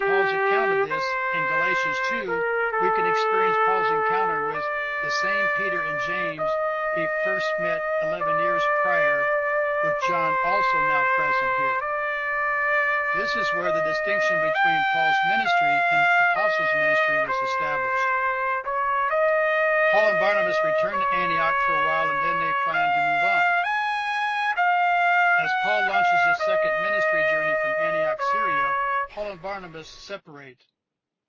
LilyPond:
\new Staff \with { instrumentName = "trumpet" } { \time 4/4 \tempo 4 = 66 g'4 c''4. ais'8 a'4~ | a'4 d''2 dis''4~ | dis''4 d''2 c''4~ | c''4 d''2 dis''4 |
g''4 f''4 dis''4 c''4~ | c''8 cis''8 dis''2 cis''4~ | cis''4 f''4 gis''4 f''4 | fis''8 f''8 dis''2 cis''4 | }